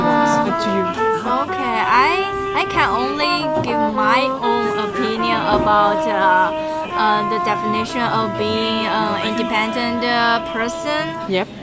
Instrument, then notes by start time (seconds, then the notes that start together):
trombone
0.01 D4
0.48 E4
0.96 A4
1.27 E4
1.48 F#4
1.94 G4
3.20 F4
3.41 D#4
3.69 D4
3.92 C4
4.42 G#4
4.92 G4
5.18 F4
5.41 D#4
6.89 F4
7.88 E4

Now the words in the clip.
want. Up to you. Okay, I I can only give my own opinion about uh, uh, the definition of being an independent uh, person Yep.